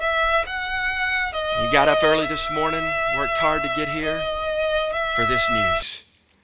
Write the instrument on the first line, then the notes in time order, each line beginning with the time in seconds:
violin
0.00 E5
0.46 F#5
1.32 D#5
2.22 E5
4.03 D#5
4.92 E5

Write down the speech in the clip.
And you got up early this morning, worked hard to get here for this news.